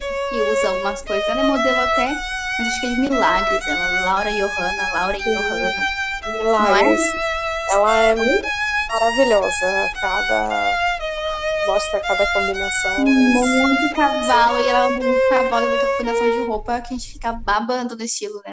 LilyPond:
\new Staff \with { instrumentName = "violin" } { \time 4/4 \tempo 4 = 116 cis''2 dis''4 e''4 | fis''2 e''4 fis''4 | gis''2 g''2 | e''2.~ e''16 f''8 g''16~ |
g''16 gis''4 ais''4 gis''4 fis''8.~ | fis''16 f''4 dis''2 f''8.~ | f''16 fis''4 gis''8. f''4 dis''4 | cis''4 c''4 cis''4 ais'4 | }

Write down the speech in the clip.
que usa algumas coisas. Ela é modelo até, mas acho que é de milagres. Ela, Laura Johanna, Laura Sim. Johanna. Milagres. É? Ela é maravilhosa. Cada mostra cada combinação. Muito cavalo, e ela usa muito cavalo e muita combinação de roupa que a gente fica babando no estilo, né?